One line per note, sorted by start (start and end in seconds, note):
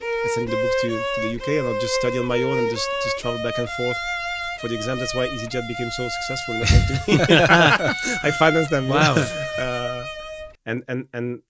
0.00 0.46 A#4
0.46 0.88 C5
0.88 1.34 C#5
1.39 2.28 C5
2.28 2.74 A#4
2.74 3.20 C#5
3.22 3.66 D#5
3.66 4.58 F5
4.58 5.49 D#5
5.50 7.07 F5
7.07 7.30 F#5
7.33 7.78 G#5
7.78 8.23 F#5
8.23 8.67 F5
8.67 10.51 D#5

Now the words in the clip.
and sending the books to, to the uk and i'll just study on my own and just just travel back and forth for the exams that's why easyjet became so successful you know, thanks i financed them. Wow. uh, and and and